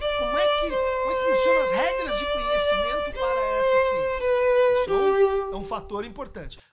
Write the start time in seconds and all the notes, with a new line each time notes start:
0.00 D5
0.69 C5
2.08 D5
3.15 C5
4.20 B4
4.87 G4